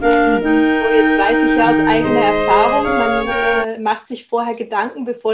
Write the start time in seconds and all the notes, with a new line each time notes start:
0.00 A#3 D4 A#4 F5
0.41 D#4 G5
1.62 D#3
2.01 G#3 C5 D#5
2.45 G#4
2.83 C#4 C#5 F5
3.24 A#3 A#4 G5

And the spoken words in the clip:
Mhm. So, jetzt weiß ich ja aus eigener Erfahrung, man äh, macht sich vorher Gedanken, bevor